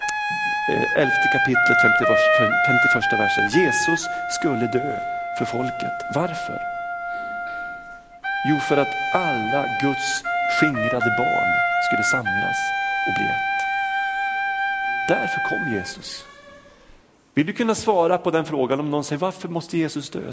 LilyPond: \new Staff \with { instrumentName = "trumpet" } { \time 4/4 \tempo 4 = 120 gis''2 g''4 f''4 | dis''4 f''4 g''4 gis''4 | f''1~ | f''1~ |
f''8 g''2.~ g''8~ | g''8 f''4 dis''8 f''2~ | f''8 g''2.~ g''8~ | g''1 | }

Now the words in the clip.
Eh, 11 kapitlet 51 versen. Jesus skulle dö för folket. Varför? Jo, för att alla Guds skingrade barn skulle samlas och bli ett. Därför kom Jesus. Vill du kunna svara på den frågan om någon säger varför måste Jesus dö?